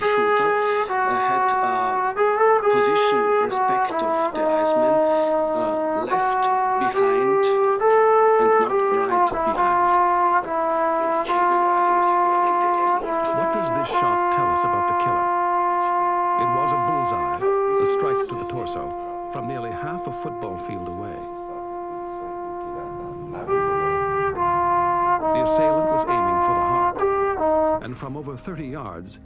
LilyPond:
\new Staff \with { instrumentName = "trombone" } { \time 4/4 \tempo 4 = 69 gis'4 fis'4. gis'16 a'16 gis'4 | fis'8 e'8 dis'2 fis'4 | g'4 a'4 g'8 f'16 e'16 f'4 | e'4 f'2 e'4 |
f'1 | g'4 f'2.~ | f'2. g'4 | f'4 dis'4 f'4 g'8 dis'8 | }